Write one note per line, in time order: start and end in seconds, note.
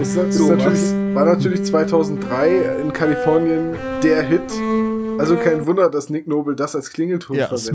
0.00 2.23 G3
2.23 2.98 C4
2.99 3.74 B3
3.77 4.50 C4
4.50 5.25 A3
5.26 5.64 A#3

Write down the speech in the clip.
Ist, ist So natürlich, war natürlich 2003 in Kalifornien der Hit. Also kein Wunder, dass Nick Noble das als Klingelton Ja, verwendet.